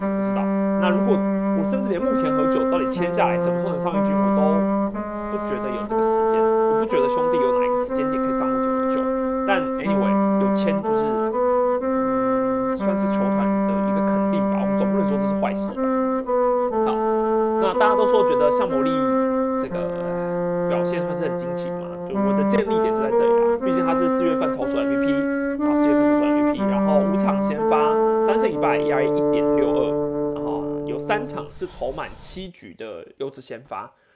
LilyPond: \new Staff \with { instrumentName = "bassoon" } { \time 4/4 \tempo 4 = 61 g2 c'4 f4 | g4 gis4 a4 b4 | c'2 g4 a8 b8 | c'4 g2. |
c'8 b8 a4 b4 c'4 | f2~ f8 g8 a8 ais8 | c'4 cis'4 d'4 g4 | a4 d2. | }